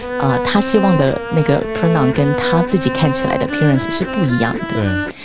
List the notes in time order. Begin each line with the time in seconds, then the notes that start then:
0.00 B3
0.53 C4
1.10 A#3
1.61 A3
2.15 B3
2.69 C4
3.49 D4
3.75 E4
4.05 C4
4.28 F4
4.58 E4
4.83 D4